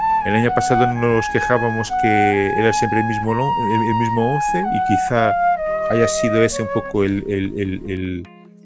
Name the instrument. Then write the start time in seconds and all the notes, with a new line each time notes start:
flute
0.00 A5
0.21 G#5
0.46 F#5
0.94 G#5
1.87 F#5
2.31 G#5
3.26 A#5
4.18 G#5
4.63 F#5
5.14 F5
5.56 D#5
6.50 C#5